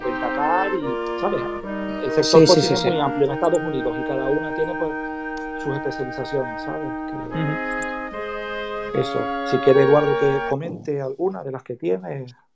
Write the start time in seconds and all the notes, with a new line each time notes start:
0.00 C4 D#4 G4 C5
0.40 A4
0.78 A#3 F4 A#4 D5
1.19 G#3
1.62 G3 D#4 D#5
2.04 D#3
2.41 A#3 F5
2.86 D4
3.24 D#3 D#4 G5
5.66 D#4
7.29 C4 G#4 D#5
8.10 G#3 G#4 C5
8.92 C#4 C#5 F5
9.72 A#3 A#4 G5